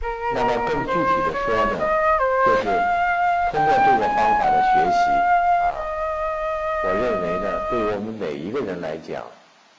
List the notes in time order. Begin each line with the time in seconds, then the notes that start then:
0.02 A#4
0.87 C5
1.32 C#5
1.78 D#5
2.18 C5
2.64 F5
3.54 G5
3.99 G#5
4.41 F#5
4.84 F5
5.74 D#5